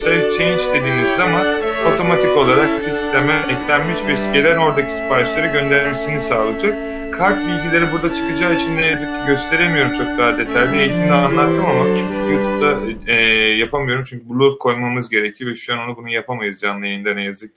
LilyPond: <<
  \new Staff \with { instrumentName = "violin" } { \time 4/4 \tempo 4 = 149 d''2 g''4 fis''4 | e''4 d''4 e''4 fis''4~ | fis''2 e''2~ | e''1~ |
e''2 fis''2 | a''4.~ a''16 g''16 fis''2~ | fis''2 e''4 d''4 | c''2 b'2 | }
  \new Staff \with { instrumentName = "violin" } { \time 4/4 a'4 b'4. cis''8 d''4 | cis''4 b'4 a'2~ | a'4 b'2 a'4~ | a'1~ |
a'1~ | a'1~ | a'1 | g'4 a'4 g'2 | }
  \new Staff \with { instrumentName = "viola" } { \time 4/4 fis'2 g'4 a'4~ | a'8 g'8 fis'4 e'4 d'4~ | d'2. cis'4~ | cis'1~ |
cis'2 d'2 | e'2 d'2~ | d'2 cis'4 d'4 | e'4 d'2. | }
  \new Staff \with { instrumentName = "cello" } { \time 4/4 d'4 b4 e'4 d'4 | a4 b4 cis'4 d'4~ | d'8 cis'8 b8 a8 g4 a4~ | a1~ |
a2 d'2 | cis'2 d'2~ | d'2 a8 g8 f4 | e4 fis4 g2 | }
>>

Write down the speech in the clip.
Save Change dediğiniz zaman otomatik olarak sisteme eklenmiş ve gelen oradaki siparişleri göndermesini sağlayacak. Kart bilgileri burada çıkacağı için ne yazık ki gösteremiyorum çok daha detaylı. Eğitimde anlattım ama YouTube'da e, yapamıyorum çünkü blog koymamız gerekiyor ve şu an onu bunu yapamayız canlı yayında ne yazık